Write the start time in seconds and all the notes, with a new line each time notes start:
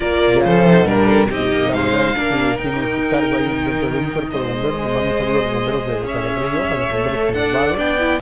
0.00 A#3 F4 A#4 D5
0.44 F3 A4 C5
0.66 D#4
0.84 G3 D4 A#4
1.05 A4
1.29 C4 D#4 G4 D#5
1.51 A#3
1.72 G#3 C5 F5
2.15 A#3 D4 A#4
2.57 D#4 G5
3.45 D#3
4.30 G#3 C5 D#5
4.76 G#4
6.03 C#4 C#5 E5
6.91 A3 A4
7.33 D4 D5 F#5
7.76 B3 D4 G5
7.99 E4